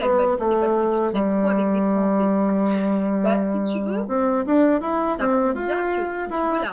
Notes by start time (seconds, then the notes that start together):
0.00 B3
0.39 A3
1.12 G3
4.07 C4
4.46 D4
4.80 E4
5.19 C4
5.54 F4
6.30 E4